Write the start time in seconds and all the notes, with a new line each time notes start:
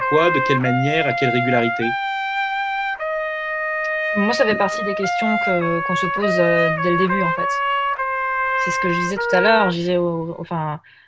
0.00 C5
0.63 F5
1.80 G5
2.98 D#5
5.02 F5
5.61 C#5
6.20 D#5
6.77 C#5
7.08 C5
7.36 C#5
7.97 C5
9.16 A#4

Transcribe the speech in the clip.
quoi, de quelle manière, à quelle régularité? Moi, ça fait partie des questions que, qu'on se pose euh, dès le début, en fait. C'est ce que je disais tout à l'heure. Je disais au, enfin,